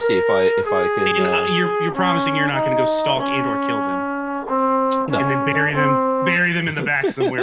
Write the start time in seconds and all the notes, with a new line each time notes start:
0.00 A#4
0.64 G#4
1.93 C#4
2.53 D#4
3.19 C#4
4.48 C4
5.08 C#4
5.74 C4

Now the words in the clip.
see if I if I can. And uh, Uh, you're you're promising you're not going to go stalk and or kill them, no, and then bury them bury them in the back somewhere